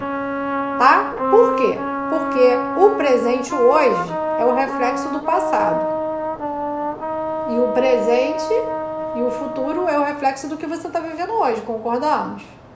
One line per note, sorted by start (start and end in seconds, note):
0.00 1.16 C#4
1.17 1.74 C4
1.74 3.49 C#4
3.49 4.07 F4
4.08 4.66 D#4
4.68 5.23 C#4
5.23 6.38 D#4
6.38 6.96 D4
6.99 9.90 D#4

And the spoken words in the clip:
Tá? Por quê? Porque o presente hoje é o reflexo do passado. E o presente e o futuro é o reflexo do que você está vivendo hoje, concordamos?